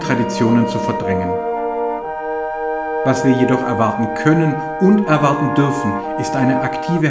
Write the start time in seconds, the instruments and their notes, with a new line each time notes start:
0.00 bassoon G3, trombone D#4, saxophone A#4, flute A#5
1.00 bassoon A#3, flute F5
1.53 trombone D4
2.00 bassoon D#3, trombone D#4, flute G5
4.00 bassoon D#4
4.99 trombone F4, flute G#5
5.05 bassoon D4
6.01 trombone D#4, bassoon D#4, flute G5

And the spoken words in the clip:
Traditionen zu verdrängen. Was wir jedoch erwarten können und erwarten dürfen, ist eine aktive